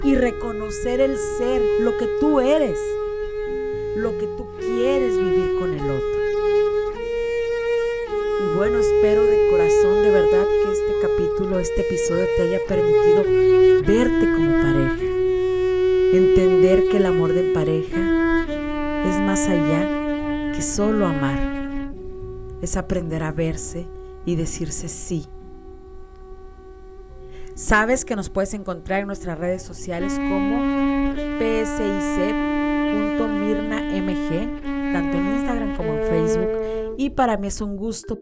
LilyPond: \new Staff \with { instrumentName = "viola" } { \time 4/4 \tempo 4 = 52 gis'1 | fis'4 gis'4 ais'4 gis'4~ | gis'2 ais'4 gis'8 fis'8 | e'4 fis'2~ fis'8 e'8 |
d'2 cis'4 fis'4~ | fis'1~ | fis'2 cis'4 d'4~ | d'2 cis'4 a4 | }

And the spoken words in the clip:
y reconocer el ser, lo que tú eres, lo que tú quieres vivir con el otro. Y bueno, espero de corazón, de verdad, que este capítulo, este episodio te haya permitido verte como pareja. Entender que el amor de pareja es más allá que solo amar es aprender a verse y decirse sí. Sabes que nos puedes encontrar en nuestras redes sociales como psic.mirnamg, tanto en Instagram como en Facebook. Y para mí es un gusto